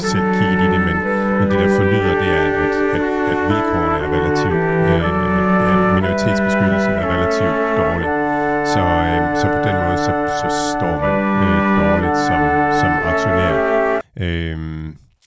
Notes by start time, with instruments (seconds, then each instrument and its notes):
0.00 cello F#3, trombone D4, flute A4, trumpet A4
1.03 cello G3, flute B4
1.49 trumpet G4
2.01 cello D4, flute A4
3.00 trumpet F#4
3.49 trumpet E4
4.00 cello D3, trumpet F#4
4.50 cello E3, trumpet G4
5.00 cello F#3, trumpet A4, flute D5
6.01 cello G3, trumpet B4, flute E5
7.00 cello A3, trombone C#4, trumpet A4
8.01 cello D3, trombone D4, flute F#5
11.00 cello G3, trumpet B4, flute D5
12.01 cello D3, trumpet A4, flute F#5
13.01 cello A3, trombone C#4, flute E5
13.50 trumpet G4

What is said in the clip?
selv kigget i det, men, men det der forlyder, det er, at, at, at vilkårene er relativt, øh, minoritetsbeskyttelsen er relativt dårlig. Så, øh, så på den måde, så, så står man øh, dårligt som, som aktionær. Øh,